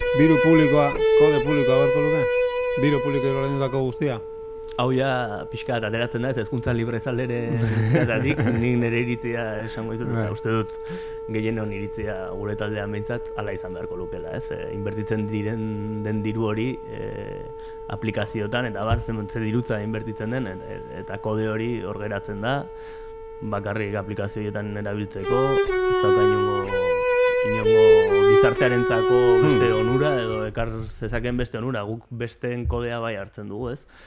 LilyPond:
\new Staff \with { instrumentName = "violin" } { \time 4/4 \tempo 4 = 63 b'4 a'8 b'2~ b'8 | a'1~ | a'1~ | a'1~ |
a'1~ | a'1~ | a'2~ a'8 g'8 fis'4 | b'4 a'8 g'8 fis'2 | }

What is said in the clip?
Diru publikoa, kode publikoa barko luke? Diru publikoa dutako guztia? Hau ja pixka ateratzen da ez ezkuntza libre zalere zeratik, nik nire iritzia esango ditut, eta bai. uste dut gehien hon iritzia gure taldean behintzat ala izan beharko lukela, ez? E, inbertitzen diren den diru hori e, aplikaziotan eta bar zen ze dirutza inbertitzen den eta, eta kode hori hor geratzen da bakarrik aplikazioetan erabiltzeko ez dauka inongo, gizartearentzako beste hmm. onura edo ekar zezaken beste onura, guk besteen kodea bai hartzen dugu, ez?